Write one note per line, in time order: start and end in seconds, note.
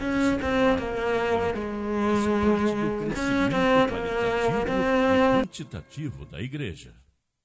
0.00 0.39 C#4
0.41 0.78 C4
0.78 1.54 A#3
1.54 3.10 G#3
3.15 3.51 C#4
3.51 3.88 C4
3.88 4.66 A#3
4.67 5.44 C4